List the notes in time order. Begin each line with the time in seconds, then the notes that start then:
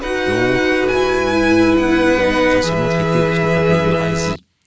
0.00 D#4 F#4 B4 F#5
0.87 E4 G#5
1.32 E4
1.77 B3 F#5
2.20 D#4
2.62 E3 G#4 E5